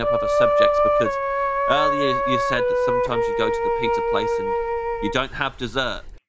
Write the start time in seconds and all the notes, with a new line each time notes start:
0.00 D5
1.03 C#5
2.56 B4
3.11 A#4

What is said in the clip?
up other subjects because earlier you said that sometimes you go to the pizza place and you don't have dessert,